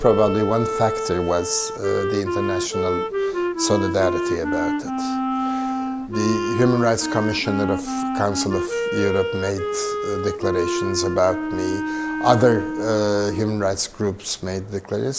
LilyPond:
\new Staff \with { instrumentName = "clarinet" } { \time 4/4 \tempo 4 = 140 a'1~ | a'16 g'4 f'4 a'4 g'8 f'16~ | f'16 e'4 f'4 d'4 c'8.~ | c'2~ c'16 f'4.~ f'16~ |
f'16 dis'4 cis'4 c'4 cis'8 f'16~ | f'16 ais'2 gis'4.~ gis'16~ | gis'16 f'2 dis'4.~ dis'16~ | dis'1 | }